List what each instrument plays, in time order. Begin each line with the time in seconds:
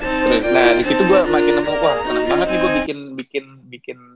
0.00 cello C4, viola D#4, horn C5, violin A5
0.41 cello A#3, viola F4, horn D5, violin G5
0.82 cello C4, viola D#4, horn C5, violin A5
1.24 cello D4, viola F4, horn A#4, violin A#5
1.63 cello A#3, viola A#4, horn D5
1.89 viola G#4
2.05 cello D#4, viola F#4, horn D#5
2.25 cello C#4, viola F4
2.45 cello C4, viola D#4, violin G#5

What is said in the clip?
terus nah di situ gue makin nemu wah senang banget nih gue bikin bikin bikin